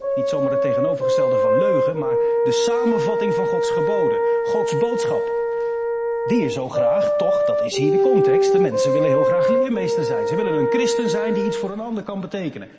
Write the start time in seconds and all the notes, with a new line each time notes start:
0.00 C#5
1.00 C5
1.94 A#4
6.73 D5
7.71 G4
8.70 C5
9.73 A#4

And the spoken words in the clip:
Niet zomaar het tegenovergestelde van leugen, maar de samenvatting van Gods geboden. Gods boodschap. Die je zo graag, toch, dat is hier de context. De mensen willen heel graag leermeester zijn. Ze willen een christen zijn die iets voor een ander kan betekenen.